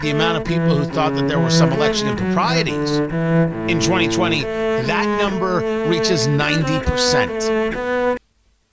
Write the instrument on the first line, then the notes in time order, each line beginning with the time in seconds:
cello
0.01 A3
0.46 E3
0.91 C#3
1.33 E3
1.74 A3
1.94 G#3
2.19 F#3
2.45 E3
2.66 D3
3.10 E3
3.51 A2
4.41 A3
4.84 G#3
5.30 A3
6.42 D4
6.61 C4
6.83 B3
7.27 A3
7.74 B3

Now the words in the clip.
the amount of people who thought that there were some election improprieties in 2020, that number reaches 90%.